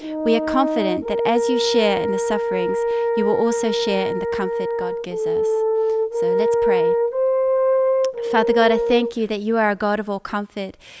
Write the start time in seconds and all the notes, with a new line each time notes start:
0.00 D#4
1.02 A#4
5.09 A4
6.11 A#4
7.11 C5
8.14 A#4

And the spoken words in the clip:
We are confident that as you share in the sufferings, you will also share in the comfort God gives us. So let's pray. Father God, I thank you that you are a God of all comfort